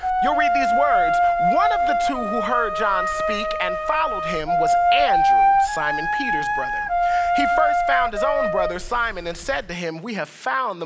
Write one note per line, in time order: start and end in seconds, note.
0.00 0.29 F#5
0.29 2.13 F5
2.13 4.42 D#5
4.45 5.06 F5
5.06 5.66 G5
5.66 6.88 G#5
6.88 8.11 F5
8.13 8.74 D#5